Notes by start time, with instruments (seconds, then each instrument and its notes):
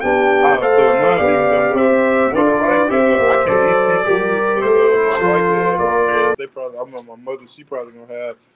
0.00 tuba B3, trombone D4, horn G4, trumpet G5
0.59 tuba A3, trombone A4, horn C5, trumpet F5
1.16 tuba B3, trombone G4, horn D5
1.73 tuba C4, horn C5, trumpet E5
2.34 tuba D4, trombone F4, horn A4, trumpet D5
2.61 horn B4
2.87 tuba C4, trombone G4, horn C5, trumpet E5
3.19 tuba A#3
3.47 tuba F#3, trombone A4, trumpet D5
4.05 tuba G3, trombone G4, horn A#4
4.61 tuba A3, horn A4, trumpet C5
4.92 trombone E4
5.19 tuba F3, trombone F4
5.78 tuba A#3, horn A#4, trumpet D5
6.11 horn A4